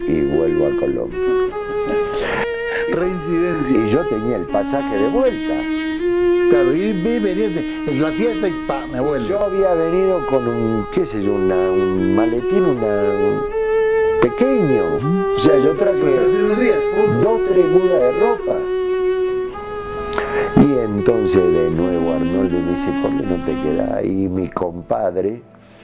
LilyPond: \new Staff \with { instrumentName = "viola" } { \time 4/4 \tempo 4 = 80 f'4. fis'8 gis'4 ais'4 | gis'2 cis'4 dis'4 | f'4 dis'2. | gis'2. fis'4 |
e'8 fis'8 gis'4 a'4 gis'4 | g'4 fis'4 gis'4 fis'4 | gis'8 fis'4. gis'2 | fis'4 c'4 cis'4 c'4 | }